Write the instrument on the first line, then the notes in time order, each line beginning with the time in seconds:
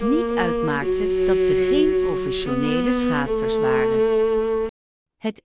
viola
0.00 A#3
0.81 F#3
2.45 B3
3.26 A3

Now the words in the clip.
niet uitmaakte dat ze geen professionele schaatsers waren. Het